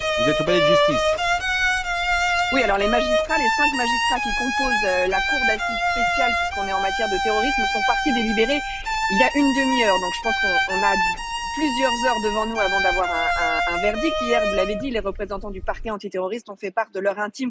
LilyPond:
\new Staff \with { instrumentName = "violin" } { \time 4/4 \tempo 4 = 129 dis''4 d''4 dis''8 f''8 fis''4 | f''2 dis''4 a''4 | ais''4 gis''2 g''4 | f''2 g''2~ |
g''2. a''4 | ais''2 g''4 a''4 | ais''2. g''4 | f''2 dis''2 | }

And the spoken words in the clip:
Vous êtes au palais de justice. Oui, alors les magistrats, les cinq magistrats qui composent euh, la cour d'assises spéciale, puisqu'on est en matière de terrorisme, sont partis délibérer il y a une demi-heure. Donc je pense qu'on a plusieurs heures devant nous avant d'avoir un, verdict. Hier, vous l'avez dit, les représentants du parquet antiterroriste ont fait part de leur intime